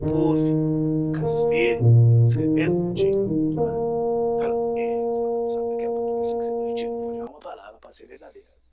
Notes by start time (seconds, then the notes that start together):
0.01 D#3
1.21 A#3
1.79 A#2
2.34 D#3
2.65 F3
2.97 G3
3.26 D#3
3.56 A#3